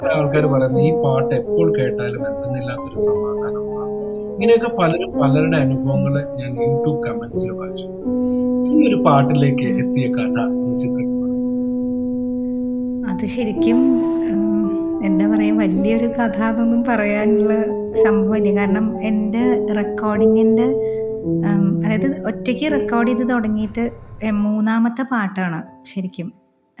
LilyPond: \new Staff \with { instrumentName = "tuba" } { \time 4/4 \tempo 4 = 82 cis'8 c'8 ais4 gis4 cis'4 | gis2 ais4 c'4 | cis'4 ais4 fis4 b4~ | b1~ |
b2~ b8 e'4.~ | e'8 dis'4 cis'2 gis8~ | gis8 a8 gis8 fis4 gis4 a8~ | a4 e4 fis4 gis4 | }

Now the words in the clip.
ആൾക്കാർ പറയുന്നത് ഈ പാട്ട് എപ്പോൾ കേട്ടാലും എന്തെന്നില്ലാത്തൊരു സമാധാനം ഉണ്ടാകും ഇങ്ങനെയൊക്കെ പലരും പലരുടെ അനുഭവങ്ങൾ ഞാൻ യൂട്യൂബ് കമന്റ്സിൽ വായിച്ചു. ഈ ഒരു പാട്ടിലേക്ക് എത്തിയ കഥ ഒന്ന് ചിത്രം അത് ശരിക്കും എന്താ പറയുക വലിയൊരു കഥ എന്നൊന്നും പറയാനുള്ള സംഭവമില്ല. കാരണം എന്റെ റെക്കോർഡിങ്ങിന്റെ അതായത് ഒറ്റയ്ക്ക് റെക്കോർഡ് ചെയ്ത് തുടങ്ങിയിട്ട് മൂന്നാമത്തെ പാട്ടാണ് ശരിക്കും.